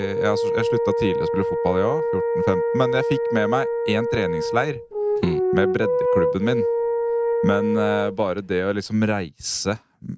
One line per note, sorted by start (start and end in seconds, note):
0.00 4.90 A#4
4.91 5.20 G#4
5.20 5.78 F#4
5.78 6.37 B4
6.39 8.18 A#4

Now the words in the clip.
Jeg, jeg slutta tidlig å spille fotball år, 14-15, men jeg fikk med meg én treningsleir Mm. med breddeklubben min. Men eh, bare det å liksom reise